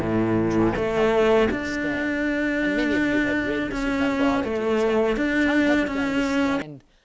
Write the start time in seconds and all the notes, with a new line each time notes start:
0.00 A2
0.75 A3
1.50 D4
3.71 C#4
4.44 A3
5.17 D4
5.87 C#4